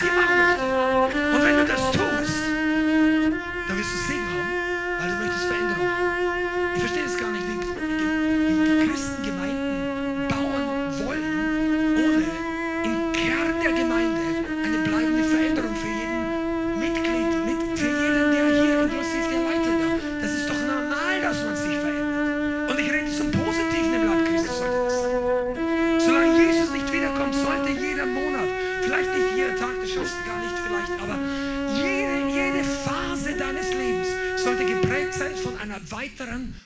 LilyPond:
\new Staff \with { instrumentName = "cello" } { \time 4/4 \tempo 4 = 54 f'8 c'8 d'8 c'16 d'16 dis'4 f'4~ | f'2. dis'4 | cis'2 dis'4 e'4~ | e'4 dis'4 e'2 |
d'4 e'4 d'2~ | d'4 e'4 b4 e'4 | cis'4 fis'2 f'4 | cis'2 fis'2 | }